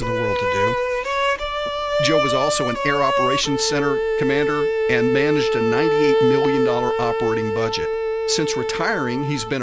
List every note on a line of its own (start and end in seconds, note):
0.01 1.04 B4
1.04 1.38 C#5
1.38 2.75 D5
2.75 3.43 C#5
3.44 9.52 A4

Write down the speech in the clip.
in the world to do. Joe was also an Air Operations Center commander and managed a $98 million operating budget. Since retiring, he's been